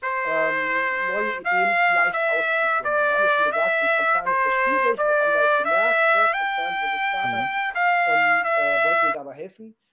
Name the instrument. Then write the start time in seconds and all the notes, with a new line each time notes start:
trumpet
0.02 C5
1.44 F5
2.12 E5
2.84 D5
3.51 E5
4.25 C5
4.97 D5
5.65 E5
6.33 G5
7.75 F5
8.44 E5